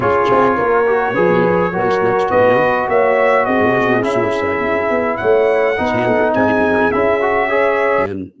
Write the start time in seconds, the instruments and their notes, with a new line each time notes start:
0.00 tuba C#4, trombone F4, horn G#4, trumpet C#5
0.31 tuba C4
0.56 tuba A#3, horn A#4
0.86 trombone F#4
1.12 tuba F3, trombone G#4, horn B4
1.71 tuba F#3, trombone F#4, horn A#4
2.30 tuba B3, horn B4, trumpet D#5
2.88 tuba A#3, horn C#5, trumpet E5
3.45 tuba C4, horn G#4, trumpet D#5
4.03 tuba C#4, trombone E4, trumpet E5
4.90 tuba B3
5.16 tuba A3, horn C#5, trumpet F#5
5.77 tuba B3, trombone D#4, horn B4
6.04 horn A4
6.34 tuba C4, horn G#4, trumpet G#5
6.91 tuba C#4, trombone E4, trumpet E5
7.21 trombone F#4
7.48 trombone G#4, horn C#5